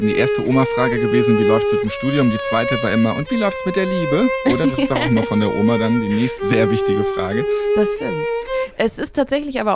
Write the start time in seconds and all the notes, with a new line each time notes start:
0.00 G#4
0.50 A#4
0.95 G#4
1.86 C#5
3.26 C5
5.00 A#4
6.38 G4
7.30 G#4
7.98 A#4
8.46 C5